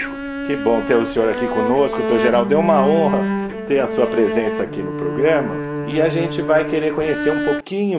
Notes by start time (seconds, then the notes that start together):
0.00 C#4
1.16 B3
1.75 A3
2.32 G3
3.51 A3
4.66 D3
7.04 D4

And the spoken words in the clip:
Julho. Que bom ter o senhor aqui conosco, doutor Geraldo. É uma honra ter a sua presença aqui no programa e a gente vai querer conhecer um pouquinho